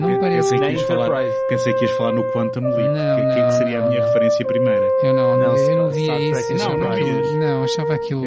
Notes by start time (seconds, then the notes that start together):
0.00 G4
0.74 C5
2.62 D5
2.97 D#5
3.72 D5
4.43 C5
5.91 A#4